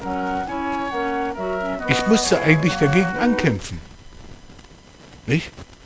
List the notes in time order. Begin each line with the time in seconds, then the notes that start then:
0.00 F#3 C#4 A#4 F#5
0.46 C#4 E4 C#5 G#5
0.90 A#3 C#4 F#5
1.33 F#3 F#4 A#4 E5
1.59 C#4
1.77 B3 F#4 D#5
2.22 E3 G#4 C#5
2.45 A#3
2.54 G#3
2.66 F#3 A#3 F#4
3.12 B2 D#4 B4